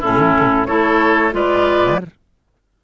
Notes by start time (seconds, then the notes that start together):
0.00 A2 C#4 E4 A4
0.65 A3 E4 A4 C#5
1.31 G#3 F4 B4 D5